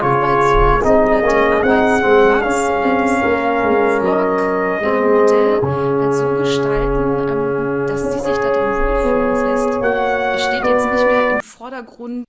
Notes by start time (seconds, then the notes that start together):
0.00 C#3 F4 G#4 C#5
0.82 C4 D#4 D#5
1.22 A#3 C#4
1.62 C4 D#4 F#5
2.00 G#3 C4
2.41 C#4 F5
2.82 C4
3.21 A#3 A#4
3.62 G#3
4.00 F#3 D#5
4.79 G#3 C4 G#4
5.62 C#3 C#4 F5
8.03 C#4
8.21 G#4 C#5
9.03 B3
9.81 A#3 F#4 F#5
10.62 B3 B4 D5